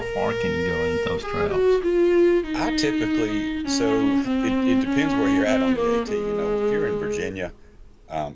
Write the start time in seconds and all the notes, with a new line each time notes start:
0.00 A#4
1.22 G#4
1.50 F#4
1.83 F4
2.43 D#4
3.64 C#4
4.24 C4
4.85 C#4
5.45 C4
5.75 A#3
6.07 G#3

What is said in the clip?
far can you go in those trails? I typically so it, it depends where you're at on the AT. You know, if you're in Virginia, um,